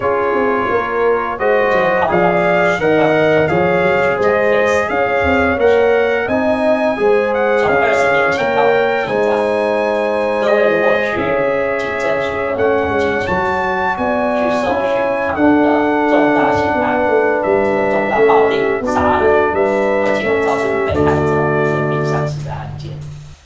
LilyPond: <<
  \new Staff \with { instrumentName = "trumpet" } { \time 4/4 \tempo 4 = 86 cis''2 dis''4 f''4 | fis''4 f''4 dis''4 f''4 | fis''4 gis''4. fis''8 f''4 | g''4 gis''2 dis''4 |
e''2 fis''4 a''4 | gis''2 fis''2~ | fis''4 e''2 d''4 | e''2 d''2 | }
  \new Staff \with { instrumentName = "horn" } { \time 4/4 gis'4 ais'4 c''4 d''4 | dis''4 cis''4 c''4 cis''4~ | cis''4 dis''4 c''4 cis''4~ | cis''4 c''2. |
cis''1 | d''4 cis''4 a'2 | b'2 a'8 g'8 fis'4 | b'4 a'8 g'8 fis'2 | }
  \new Staff \with { instrumentName = "trombone" } { \time 4/4 f'2 fis'4 gis'4 | ais'4 gis'2. | ais'4 dis'4 gis'2 | ais'4 dis'2 gis'4~ |
gis'2 cis'4 fis'4~ | fis'4 e'4 d'2~ | d'2 cis'4 d'4~ | d'4 cis'4 a2 | }
  \new Staff \with { instrumentName = "tuba" } { \time 4/4 cis'8 c'8 ais4 gis8 fis8 f4 | dis4 f8 fis8 gis4 cis'8 c'8 | ais4 c'4 gis4 cis'4 | ais4 gis2. |
cis'2 a8 gis8 fis4 | b4 cis'4 d'4. cis'8 | b8 a8 g4 a4 b8 a8 | g4 a4 d2 | }
>>